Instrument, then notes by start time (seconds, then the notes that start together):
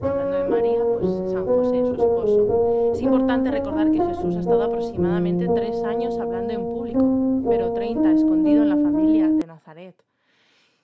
tuba
0.02 C#4
0.50 A#3
1.01 F#3
1.46 B3
1.98 A#3
2.21 G#3
2.48 A#3
3.02 C4
3.48 C#4
3.70 D#4
3.98 F4
4.21 F3
4.46 A#3
4.97 F3
5.46 A#3
6.93 C4
7.45 A#3
7.95 D#4
8.44 D4
8.93 D#4